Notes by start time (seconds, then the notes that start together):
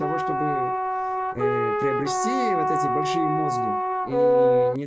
0.00 F#4
1.38 G#4
2.05 F#4
4.09 B3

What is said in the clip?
того, чтобы э, приобрести вот эти большие мозги и не